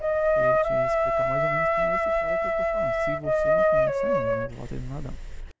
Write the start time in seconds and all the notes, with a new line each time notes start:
0.00 D#5
0.63 E5
3.23 D#5
3.87 C#5